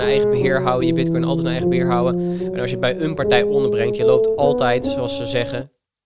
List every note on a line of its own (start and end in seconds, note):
0.00 0.40 G#3
0.40 0.79 F#3
0.79 1.59 E3
1.59 2.38 F3
2.38 3.18 F#3
3.22 3.99 G#3
3.99 4.39 A3
4.41 4.81 B3
4.83 5.62 C#4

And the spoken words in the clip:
eigen beheer houden, je bitcoin altijd een eigen beheer houden. En als je het bij een partij onderbrengt, je loopt altijd, zoals ze zeggen,